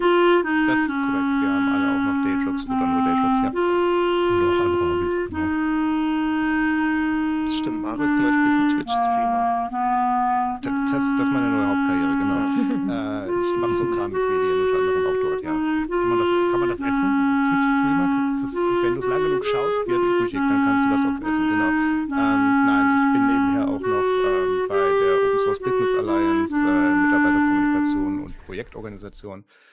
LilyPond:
\new Staff \with { instrumentName = "clarinet" } { \time 4/4 \tempo 4 = 68 f'8 dis'8 cis'2 c'4 | f'2 dis'2~ | dis'4 d'4 ais4 b4 | cis'2. f'4 |
fis'4. dis'8 f'4 cis'4~ | cis'4 f'8 fis'8 gis'8 f'8 cis'4 | dis'4 cis'2 fis'4 | g'4 fis'8 e'8 d'2 | }